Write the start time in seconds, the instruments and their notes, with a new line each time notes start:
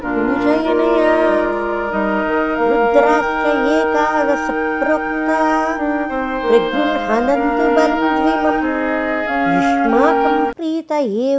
0.00 bassoon A#2, clarinet D4, oboe F4, flute A#4
0.63 bassoon A#3, clarinet F4, oboe A#4, flute D5
1.28 bassoon G#3
1.88 bassoon G3, clarinet D#4, flute D#5
2.25 bassoon D#3
2.55 bassoon A#3, flute F5
2.91 clarinet D4
3.19 bassoon D#3, clarinet D#4, flute G5
5.09 bassoon D#4
5.77 bassoon D4
6.09 bassoon C4, oboe C5
6.41 bassoon A#3
6.71 bassoon G#3, flute F5
7.34 bassoon A#3, clarinet D4, oboe A#4
7.98 bassoon D#3, clarinet D#4, flute G5
8.60 bassoon C4, oboe G#4, flute D#5
9.26 clarinet C#4, bassoon C#4, flute F5
9.87 bassoon A#3, oboe A#4, flute G5